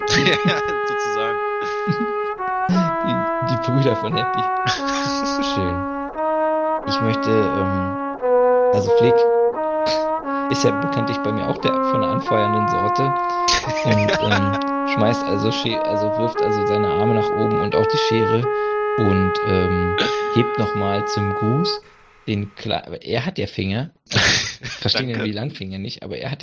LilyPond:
\new Staff \with { instrumentName = "trombone" } { \time 4/4 \tempo 4 = 88 gis'2.~ gis'8 fis'8 | e'2 fis'4 cis'4~ | cis'4 dis'4 cis'2 | b4 ais4 dis'4 cis'4~ |
cis'4 c'4 f'2 | dis'4 cis'2 dis'4 | gis'2 a'4 gis'4~ | gis'1 | }